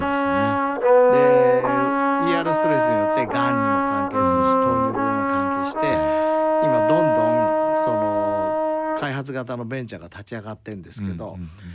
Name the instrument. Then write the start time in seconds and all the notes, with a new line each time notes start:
trombone
0.00 C#4
0.81 B3
1.66 C#4
2.44 D#4
3.31 C#4
4.11 C4
4.95 C#4
5.74 D#4